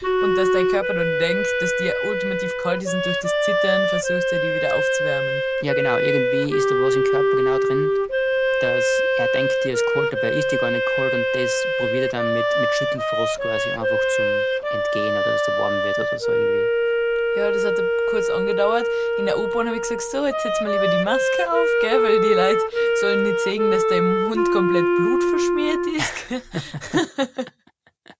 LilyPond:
\new Staff \with { instrumentName = "clarinet" } { \time 4/4 \tempo 4 = 74 fis'4 b'2~ b'8 cis''8 | d''4 c''2 b'4 | g'2 c''2 | ais'8 c''2~ c''8 d''4 |
dis''8 cis''8 c''4 d''2 | ais'1~ | ais'4 dis''8 d''8 c''8 ais'8 a'4 | ais'4 a'4 f'2 | }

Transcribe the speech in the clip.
und dass dein Körper dann denkt, dass dir ultimativ kalt ist und durch das Zittern versucht er, die wieder aufzuwärmen. Ja, genau, irgendwie ist da was im Körper genau drin, dass er denkt, dir ist kalt, dabei ist dir gar nicht kalt und das probiert er dann mit, mit Schüttelfrost quasi einfach zum Entgehen oder dass der warm wird oder so irgendwie. Ja, das hat kurz angedauert. In der U-Bahn habe ich gesagt, so, jetzt setz mal lieber die Maske auf, gell, weil die Leute sollen nicht sehen, dass dein Mund komplett Blut verschmiert ist.